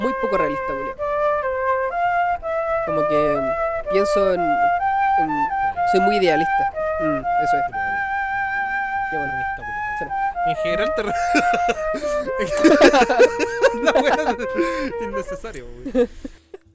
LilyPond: \new Staff \with { instrumentName = "flute" } { \time 4/4 \tempo 4 = 125 c''2 d''4 c''4 | f''4 e''4 d''4 e''4 | d''4 f''4 g''4 a''8 g''8 | f''4 g''4 dis''4 f''4 |
g''1 | gis''4 g''8 f''8 dis''4 f''4~ | f''8 dis''8 d''8 c''8 d''4 ais'4~ | ais'2 c''4 ais'8 c''16 cis''16 | }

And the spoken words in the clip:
muy poco realista, culiao. Como que pienso en. en- Eh, soy muy idealista. Mm, eso es. gay. Ya bueno. Comunista ya. Será. En general te... La wea es innecesario, wey.